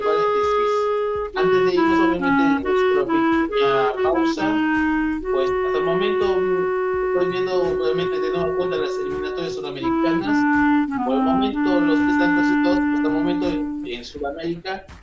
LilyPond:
\new Staff \with { instrumentName = "clarinet" } { \time 4/4 \tempo 4 = 138 gis'2. fis'4 | e'4 cis'4 fis'4 e'4 | gis'4 fis'8 e'8 dis'2 | fis'1~ |
fis'1~ | fis'2~ fis'8 e'4 d'8~ | d'4 cis'16 b16 c'4 d'4.~ | d'1 | }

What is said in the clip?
paréntesis. Antes de irnos, obviamente, en nuestra pequeña pausa, pues hasta el momento mm, estoy viendo, obviamente, de nueva cuenta las eliminatorias sudamericanas. Por el momento, los que están clasificados hasta el momento en, en Sudamérica,